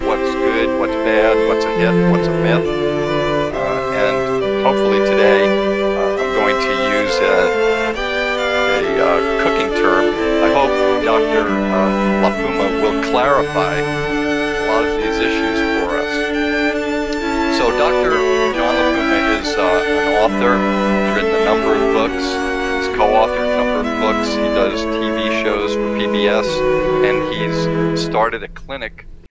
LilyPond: <<
  \new Staff \with { instrumentName = "violin" } { \time 4/4 \tempo 4 = 68 c''2. d''4 | e''4 d''2 e''4 | f''4 g''8 f''8 e''4 d''4~ | d''4 e''2 fis''4~ |
fis''4 g''4 fis''8 g''8 a''4~ | a''8 b''8 g''4 fis''4 e''4~ | e''4 fis''4 d''4 e''8 d''8 | cis''4 b'2. | }
  \new Staff \with { instrumentName = "violin" } { \time 4/4 g'4 a'2~ a'8 b'8 | c''4 b'2 c''4~ | c''4 d''4 a'2 | g'8 a'8 b'4 a'2~ |
a'1 | d''8 cis''8 d''8 e''8 a'4 b'4 | a'8 g'8 fis'2 e'4~ | e'2 fis'4 e'4 | }
  \new Staff \with { instrumentName = "viola" } { \time 4/4 e'2 f'2 | g'1 | a'4 g'2 f'8 e'8 | d'2 cis'4 d'4~ |
d'4 e'4 d'4. e'8 | fis'4 e'4 d'2 | cis'2 b2 | a4 gis4 fis4 gis4 | }
  \new Staff \with { instrumentName = "cello" } { \time 4/4 c'4 a4 f8 e8 d4 | c4 g2 c'4 | b8 a8 b4 cis'4 d'8 c'8 | b8 a8 g4 a4 d4 |
d'4 cis'4 d'4. cis'8 | b8 a8 b8 cis'8 d'4 g4 | a4 ais4 b4 gis4 | a4 gis4 dis4 e4 | }
>>